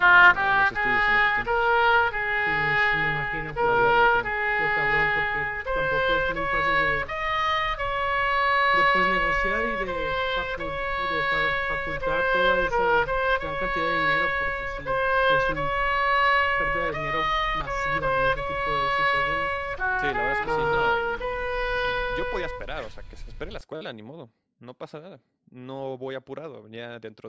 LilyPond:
\new Staff \with { instrumentName = "oboe" } { \time 4/4 \tempo 4 = 85 f'8 g'8 gis'4 ais'4 gis'4~ | gis'4 ais'4 gis'2 | c''4 cis''4 dis''4 cis''4~ | cis''2 c''4 cis''4~ |
cis''4 c''4 ais'8 c''8 cis''4~ | cis''4 c''4 cis''2 | dis''4 cis''8 c''8 cis''2 | fis'8 gis'8 ais'4 b'2 | }